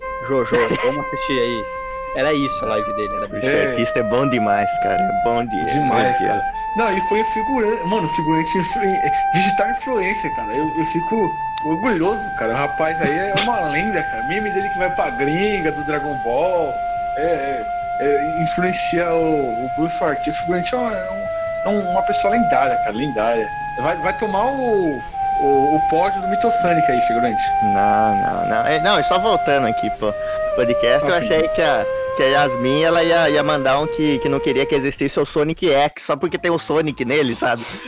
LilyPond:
\new Staff \with { instrumentName = "flute" } { \time 4/4 \tempo 4 = 55 c''2 d''4 dis''4 | f''4 g''4 a''4 ais''4 | g''4 a''2 g''4~ | g''2. f''4~ |
f''2. e''4 | f''4 gis''2 g''4 | f''4 g''4 f''4. dis''8 | d''8 dis''8 c''2 ais'4 | }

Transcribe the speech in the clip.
Jojo, vamos assistir aí. Era isso a live dele, era Bruce É. Artista é bom demais, cara. É bom de... Demais, meu cara. Não, e foi figurante. Mano, figurante influ... digital influência, cara. Eu, eu fico orgulhoso, cara. O rapaz aí é uma lenda, cara. Meme dele que vai pra gringa do Dragon Ball. É, é, é, influencia o, o Bruce Artista. O figurante é, uma, é um- é uma pessoa lendária, cara. Lendária. Vai, vai tomar o, o, o pódio do Mitosonic aí, figurante. Não, não, não. É, Não, e só voltando aqui pro podcast, Ah, eu sim. achei que a, que a Yasmin ela ia, ia mandar um que, que não queria que existisse o Sonic X, só porque tem o Sonic nele, sabe?